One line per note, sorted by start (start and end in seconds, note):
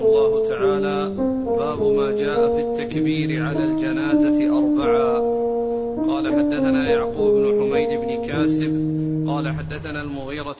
0.00 0.58 A3
0.59 1.17 G3
1.17 1.45 C4
1.45 1.74 A#3
1.77 2.34 G#3
2.34 2.91 A#3
2.91 3.49 D#3
3.54 4.09 D#4
4.09 4.81 D4
4.82 5.96 A#3
5.96 6.25 D#4
6.29 6.55 D4
6.55 6.84 C4
6.85 7.14 A#3
7.16 7.72 G#3
7.72 8.30 A#3
8.32 9.48 D#3